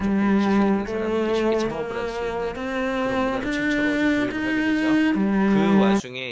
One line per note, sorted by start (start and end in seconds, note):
0.00 0.85 G3
0.86 1.70 A3
1.70 2.55 A#3
2.55 3.41 C4
3.43 4.29 D4
4.31 5.14 D#4
5.14 6.00 G3